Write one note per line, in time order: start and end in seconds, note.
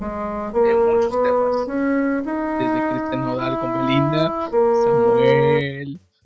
0.00 0.52 G#3
0.52 1.09 A#3
1.09 1.66 B3
1.66 2.23 C#4
2.25 3.37 D#4
3.37 4.50 E4
4.51 5.61 A#3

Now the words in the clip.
En muchos temas. Desde Cristian Nodal con Belinda, Samuel,